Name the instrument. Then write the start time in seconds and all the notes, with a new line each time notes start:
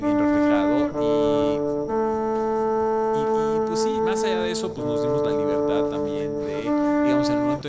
bassoon
0.00 D4
0.92 D3
1.86 A3
4.77 D3
6.63 D4